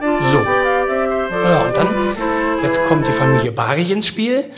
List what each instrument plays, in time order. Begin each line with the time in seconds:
0.00 bassoon D4, clarinet F4, oboe D5, flute A5
0.21 bassoon C4
0.44 bassoon B3, clarinet G4, flute G5
0.63 flute F5
0.86 bassoon C4, flute E5
1.09 oboe C5
1.29 bassoon F3, clarinet A4, flute D5
1.71 clarinet G4, oboe B4
1.77 bassoon G3
1.93 clarinet F4
2.15 bassoon A3, clarinet E4, oboe A4, flute C5
2.56 bassoon E3, oboe G#4
2.62 flute B4
3.00 bassoon A3, oboe A4, flute C5